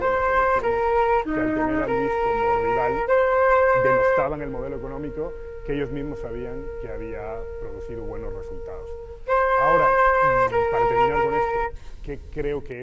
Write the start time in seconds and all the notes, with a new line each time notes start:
0.00 C5
0.62 A#4
1.25 D#4
1.86 A#4
3.07 C5
4.29 A#4
9.28 C5
10.51 A#4